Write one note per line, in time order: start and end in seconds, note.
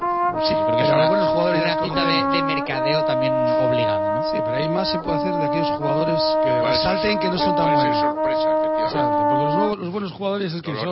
0.00 0.33 F4
0.33 1.89 D#4
1.92 2.70 C#4
2.71 5.03 D#4
5.03 5.80 D4
5.80 7.36 D#4
7.38 8.14 D4
8.14 8.92 D#4
8.94 9.72 D4